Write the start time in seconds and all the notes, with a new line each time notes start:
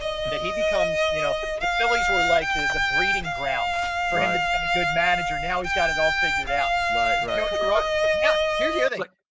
0.00 D#5
1.60 F5
2.41 G5
3.24 F5
5.63 G5
6.46 F5
7.27 D#5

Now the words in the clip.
that he becomes, you know, the Phillies were like the, the breeding ground for right. him to become a good manager. Now he's got it all figured out. Right, right. Girard, now, here's the other thing.